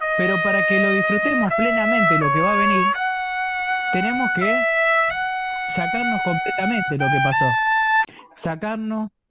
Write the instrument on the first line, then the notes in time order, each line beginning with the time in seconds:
trumpet
0.00 D#5
1.49 E5
2.21 C#5
2.94 F#5
4.40 E5
5.10 F#5
6.99 G5
7.31 A5